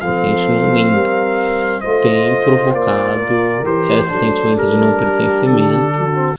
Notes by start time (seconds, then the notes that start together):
0.00 F3 C4 A4 F5
0.91 G3 A#4
1.80 A3 F4 C5 D#5
2.72 A#3 D5
3.16 A#4
3.64 E3 G4 C5
4.07 F#3 D4 A4
4.56 G3 A#4
5.02 G4
5.45 D3 A4
5.95 F#4
6.12 C4